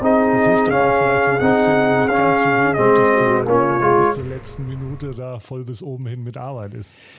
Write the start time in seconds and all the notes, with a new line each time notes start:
0.00 C4 D#4 G#4 D#5
0.70 C#4 F5
1.39 C4 D#4 F#5
2.08 C#4 F5
2.73 G#3 C4 D#5
3.12 F#4
3.45 A#3 C#4 F4 C#5
3.80 G#3 F4